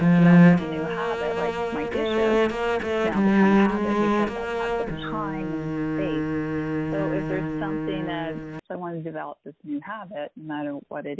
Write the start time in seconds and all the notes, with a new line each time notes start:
0.00 F3
0.58 A#3
1.93 A3
2.50 A#3
2.82 A3
3.14 G3
3.69 G#3
4.27 A#3
4.90 D#3